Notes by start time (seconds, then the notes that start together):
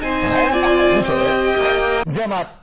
0.00 C4 D#4 C5 G#5
0.51 F4 D5
1.03 G4 D#5 G5
1.55 A#3